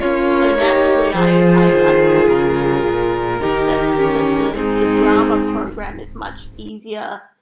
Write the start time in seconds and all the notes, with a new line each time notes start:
0.00 A#3 C#4 F4 C#5
0.56 D#4 G4
1.13 F3 F4 G#4 C5
1.72 D#3
2.28 C#3 A#4
2.83 A#2
3.40 D#3 D#4 G4
3.97 C#4
4.53 G#2 C4 D#4 G#4